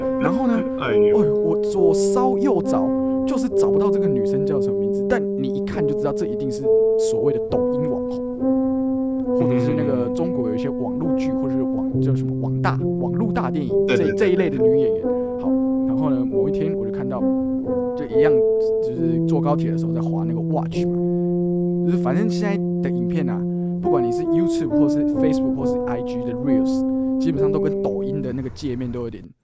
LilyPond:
\new Staff \with { instrumentName = "tuba" } { \time 4/4 \tempo 4 = 68 c'4 gis4 g4 c'4 | g2~ g8 gis4 a8~ | a8 b4 c'4 b4.~ | b8 c'4 c4 f4 g8~ |
g8 a8 b8 c'4 g4 c'8 | b8 a4 e2 f8~ | f2. f'8 e'8 | d'8 c'8 b4 c'4 g4 | }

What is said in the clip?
然后呢，哎我左烧右找，就是找不到这个女生叫什么名字，但你一看就知道这一定是所谓的抖音网红，或者是那个嗯中国有一些网络剧，或者是网叫什么网大网络大电影这这一类的女演员。好，然后呢，某一天我就看到，就一样，就是坐高铁的时候在划那个 Watch 嘛，就是反正现在的影片啊，不管你是 YouTube 或是 Facebook 或是 IG 的 Reels，基本上都跟抖音的那个界面都有点